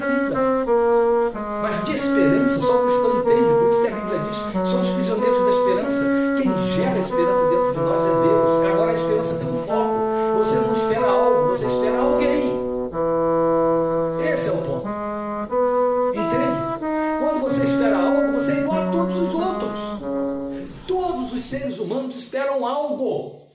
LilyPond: \new Staff \with { instrumentName = "bassoon" } { \time 4/4 \tempo 4 = 93 cis'8 c'8 ais4 gis4 cis'4 | b4 ais4 gis4 fis4 | b4 cis'4 fis4 b4 | e2. a4~ |
a4 b4 b,2 | e2. gis4 | b4 e'4 dis'4 cis'4~ | cis'4 fis4 gis4 cis4 | }